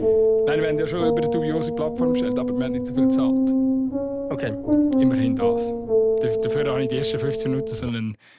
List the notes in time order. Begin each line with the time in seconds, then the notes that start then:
0.00 A3
0.99 A#3
1.97 B3
2.95 C4
3.90 C#4
4.67 D4
4.90 C4
5.38 A#3
5.87 A3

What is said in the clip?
Nein, wir haben ja schon über eine dubiose Plattform gestellt, aber wir haben nicht so viel gezahlt. Okay. Immerhin das. Dafür habe ich die ersten 15 Minuten so einen,